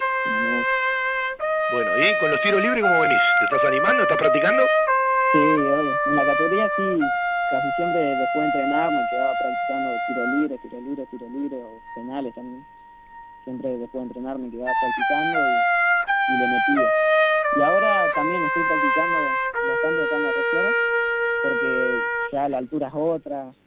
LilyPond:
\new Staff \with { instrumentName = "trumpet" } { \time 4/4 \tempo 4 = 86 c''2 dis''2 | f''4 d''4 dis''4 c''4 | d''2 f''2~ | f''2. ais''4~ |
ais''1~ | ais''4 a''8 g''8 f''4 g''4 | dis''4 d''4 c''2 | ais'1 | }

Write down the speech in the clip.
que no me gusta. Bueno, ¿y con los tiros libres cómo venís? ¿Te estás animando? ¿Estás practicando? Sí, obvio. En la categoría sí, casi siempre después de entrenar me quedaba practicando tiros libres, tiros libres, tiros libres o penales también. Siempre después de entrenar me quedaba practicando y, y le metía. Y ahora también estoy practicando bastante acá en la reserva, porque ya la altura es otra,